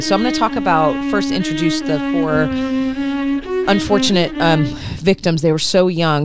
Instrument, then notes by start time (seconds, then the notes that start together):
viola
0.00 D#4
0.48 C#4
1.39 D#4
1.81 C#4
2.27 C4
2.94 C#4
3.44 F#4
3.65 D#4
3.87 C4
4.11 F4
4.26 D#4
4.33 D4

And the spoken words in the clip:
So I'm going to talk about first introduce the four unfortunate um, victims. They were so young.